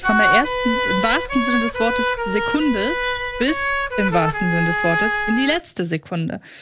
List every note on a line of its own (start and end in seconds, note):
0.02 0.43 F#4
0.43 1.29 B4
1.29 1.72 C#5
1.74 2.17 B4
2.17 2.59 A#4
2.59 3.45 B4
3.46 3.89 C#5
3.90 4.11 B4
4.11 4.32 A4
4.33 5.60 G#4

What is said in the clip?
Von der ersten, im wahrsten Sinne des Wortes, Sekunde bis im wahrsten Sinne des Wortes in die letzte Sekunde.